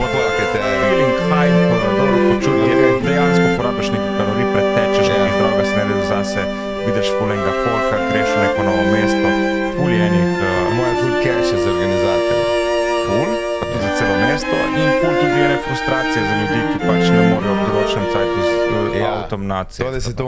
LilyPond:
<<
  \new Staff \with { instrumentName = "violin" } { \time 4/4 \tempo 4 = 100 f''4 e''8 d''2~ d''8 | c''4 f''4 d''2~ | d''1~ | d''16 e''4 f''4 g''4.~ g''16~ |
g''16 a''2. ais''8.~ | ais''2. g''4 | gis''8 g''8 f''4 g''2 | f''4 dis''4 d''2 | }
  \new Staff \with { instrumentName = "violin" } { \time 4/4 c''2. b'4 | g'4 a'4 g'2~ | g'2.~ g'16 b'8.~ | b'16 c''2.~ c''8.~ |
c''2~ c''16 d''4.~ d''16~ | d''1 | c''4. ais'2~ ais'8 | a'4 ais'2. | }
  \new Staff \with { instrumentName = "viola" } { \time 4/4 a'4 g'4 a'4 g'8 f'8 | e'4 c'4 b2~ | b2.~ b16 g'8.~ | g'4~ g'16 c'8 d'8 e'4.~ e'16~ |
e'16 f'2.~ f'8.~ | f'2. d'4 | dis'4 f'4 dis'4. d'8 | c'4 g'4 f'2 | }
  \new Staff \with { instrumentName = "cello" } { \time 4/4 a8 b8 c'4 f4 g4 | c4 f4 g2~ | g1~ | g16 c'4 a4 g4.~ g16~ |
g16 f4 f'8 e'8 d'8 c'8 ais8.~ | ais2. b4 | c'4 d'4 dis'4 dis4 | f4 g8 a8 ais2 | }
>>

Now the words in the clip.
godba. te- Feeling, hype, eh, dobro počutje. Okay. Dejansko porabiš nekaj kalorij, pretečeš, Ja. nekaj zdravega si naredil zase, vidiš full enega folka, greš v neko novo mesto, full je enih. Po Uh, mojem, full cash je za organizatorje. Ful, pa tudi Ja. yeah. za celo mesto, in ful tudi ene frustracije za ljudi, ki pač ne morejo ob določenem času z uh, ja. avtom na cesto. To, da se to